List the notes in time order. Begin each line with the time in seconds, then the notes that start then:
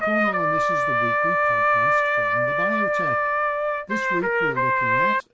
0.00 D#5
0.32 D5
3.89 C5
4.22 A#4
4.55 C5